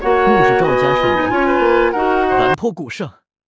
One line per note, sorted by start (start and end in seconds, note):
0.00 0.64 A#3
0.00 0.98 F#4
0.00 0.63 C#5
0.00 0.63 F#5
0.63 1.28 B3
0.63 1.27 D#5
0.63 1.91 G#5
0.99 1.15 F4
1.15 1.29 D#4
1.29 1.59 C#4
1.29 1.94 F4
1.29 1.46 C#5
1.46 1.92 B4
1.59 1.91 A#3
1.91 2.54 D#4
1.91 2.54 F#4
1.91 2.24 A#4
1.91 2.54 F#5
2.29 2.54 C5